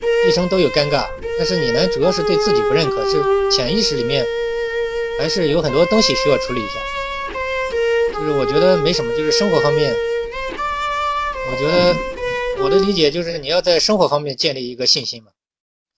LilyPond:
\new Staff \with { instrumentName = "viola" } { \time 4/4 \tempo 4 = 148 ais'4 c''2 ais'4~ | ais'4 gis'2 g'4~ | g'4 ais'2.~ | ais'2 c''2 |
cis''2 c''4 ais'4 | gis'2 ais'2~ | ais'4. c''8 d''2 | c''2 b'4 g'4 | }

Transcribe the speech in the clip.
一生都有尴尬，但是你呢，主要是对自己不认可，是潜意识里面。还是有很多东西需要处理一下，就是我觉得没什么，就是生活方面，我觉得我的理解就是你要在生活方面建立一个信心嘛，